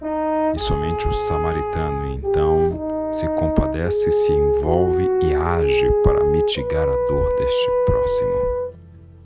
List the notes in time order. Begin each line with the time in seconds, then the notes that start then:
0.01 D#4
0.55 G#4
2.22 G4
2.71 D#4
3.83 G#4
4.64 F#4
5.44 G#4
6.55 B4